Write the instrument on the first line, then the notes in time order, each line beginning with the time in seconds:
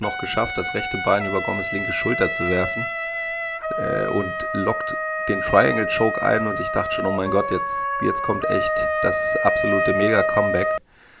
trumpet
0.02 F#5
1.20 E5
3.62 D#5
7.23 C#5
8.41 D#5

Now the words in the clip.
noch geschafft, das rechte Bein über Gomez linke Schulter zu werfen äh, und lockt den Triangle Choke ein und ich dachte schon, oh mein Gott, jetzt, jetzt kommt echt das absolute Mega-Comeback.